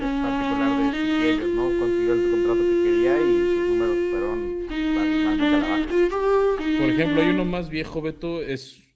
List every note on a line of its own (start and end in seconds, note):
0.00 0.93 C#4
0.93 1.40 D#4
1.40 4.68 F4
4.70 5.39 D#4
5.39 5.61 D4
5.61 5.85 D#4
5.90 6.10 F4
6.10 6.57 G4
6.58 7.02 D#4
7.02 7.49 D4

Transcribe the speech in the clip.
particular de Siki ¿no? Consiguió el contrato que quería y sus números fueron abismalmente a la baja. Por ejemplo, hay uno más viejo, Beto, es,